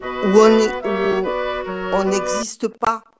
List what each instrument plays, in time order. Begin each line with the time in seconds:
0.00 bassoon B2, clarinet F#4, oboe B4, flute D#5
0.42 bassoon B3
0.62 flute F#5
0.80 bassoon A#3, clarinet G4, oboe C#5, flute E5
1.22 bassoon B3, clarinet F#4, oboe B4, flute D5
1.64 bassoon F#3, oboe A#4, flute C#5
2.03 bassoon B3, oboe B4, flute D5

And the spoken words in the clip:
où on est où on n'existe pas